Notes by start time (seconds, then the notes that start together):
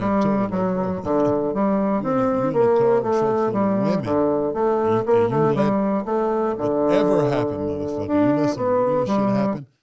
0.00 G3
0.50 F#3
1.04 D3
1.54 G3
2.02 C4
2.53 A#3
3.02 A3
3.52 G3
4.03 D3
4.53 A3
5.05 A#3
5.29 A3
5.54 G3
6.05 A3
6.57 D3
8.06 D4
8.56 B3
9.06 G3